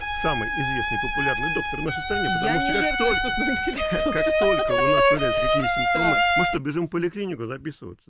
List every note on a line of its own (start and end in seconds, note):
0.00 1.87 G#5
1.87 3.74 F#5
3.77 4.69 D#5
4.69 5.16 C#5
5.19 5.62 D#5
5.62 6.55 F5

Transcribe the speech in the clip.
Самый известный, популярный доктор в нашей стране. Потому Я что не жертва только, искусственного интеллекта. Как только у нас появляются какие симптомы, так. мы что, бежим в поликлинику записываться?